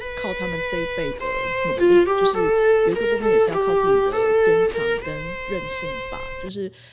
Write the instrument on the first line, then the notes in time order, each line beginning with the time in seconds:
viola
0.00 B4
1.20 C5
1.78 F4
2.06 G4
2.34 A4
2.95 A#4
3.21 A4
3.53 G4
4.11 A4
4.74 A#4
5.02 C5